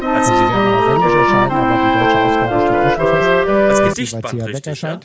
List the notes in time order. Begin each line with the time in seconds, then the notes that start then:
0.00 C4 D#4 D#5 A5
0.26 F4
0.51 G3 G4 A#5
0.77 A3
1.00 A#3 F4 D5
1.27 G3
1.47 C4 E4 C5 G5
1.98 A3
2.47 D3 F4 F5
2.72 B4
2.95 E3 G4 C5 E5
3.19 F3
3.45 G3 B4 D5